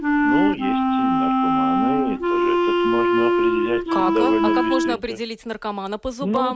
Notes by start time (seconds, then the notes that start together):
0.00 D4
0.58 C4
2.19 F4
3.85 E4